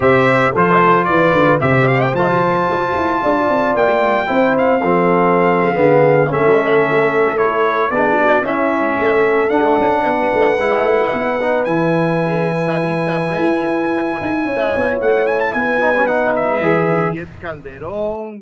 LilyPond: <<
  \new Staff \with { instrumentName = "trumpet" } { \time 4/4 \tempo 4 = 112 e''4 c''4 d''4 e''8 f''16 g''16 | a''2. g''4~ | g''8 f''2.~ f''16 e''16~ | e''4.~ e''16 cis''4 d''4 e''16~ |
e''4.~ e''16 fis''2~ fis''16~ | fis''4.~ fis''16 gis''2~ gis''16~ | gis''1 | fis''8 gis''16 a''16 gis''4 fis''8 e''4. | }
  \new Staff \with { instrumentName = "horn" } { \time 4/4 c''4 a'4 b'4 c''4~ | c''2 d''2 | c''4 a'4.~ a'16 gis'4 a'16~ | a'2~ a'8. gis'8 fis'8 e'16~ |
e'8. a'2 b'4~ b'16~ | b'1~ | b'2. cis''4~ | cis''4 b'2. | }
  \new Staff \with { instrumentName = "trombone" } { \time 4/4 g'4 f'2 g'4 | f'1 | e'4 c'4.~ c'16 b4 cis'16~ | cis'4.~ cis'16 e'4 d'4 cis'16~ |
cis'4.~ cis'16 d'2 e'16~ | e'4~ e'16 dis'8 e'2~ e'16~ | e'1~ | e'4. dis'16 cis'16 dis'4 gis'4 | }
  \new Staff \with { instrumentName = "tuba" } { \time 4/4 c4 f4 e8 d8 c4 | f4 f'8 e'8 d'8 c'8 ais4 | c'4 f4.~ f16 d4 a16~ | a2~ a8. b4 cis'16~ |
cis'8. a4 d'8 cis'8 b8 a8 gis16~ | gis16 a8 b4 e2~ e16~ | e4 e'4. dis'8 cis'8 b8 | a4 b2 e4 | }
>>